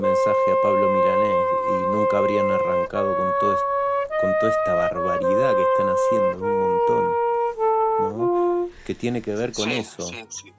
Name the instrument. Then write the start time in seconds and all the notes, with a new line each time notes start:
saxophone
0.00 C5
2.92 C#5
4.09 D#5
4.92 C#5
5.20 C5
6.40 A#4
7.54 A4
8.13 F4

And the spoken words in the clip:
mensaje a Pablo Milanés y nunca habrían arrancado con todo con toda esta barbaridad que están haciendo, un montón, ¿no? Que tiene que ver con eso.